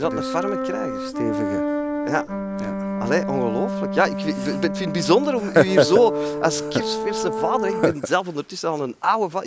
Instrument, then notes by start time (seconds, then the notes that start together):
bassoon
0.00 C4
1.12 D4
2.27 G3
5.64 D3
6.76 A3